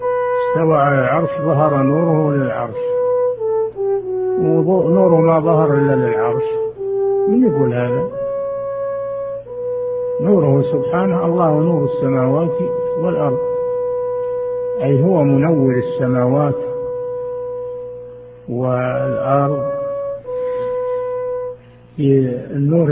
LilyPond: \new Staff \with { instrumentName = "horn" } { \time 4/4 \tempo 4 = 89 b'4 cis''2. | b'4 a'8 g'8 fis'4 b'4 | a'2 g'4 a'8 b'8 | cis''2 b'2~ |
b'1~ | b'1~ | b'1 | cis''2 b'2 | }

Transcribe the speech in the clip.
استوى على العرش ظهر نوره للعرش. ونوره ما ظهر إلا للعرش. من يقول هذا؟ نوره سبحانه الله نور السماوات والأرض. أي هو منور السماوات والأرض في النور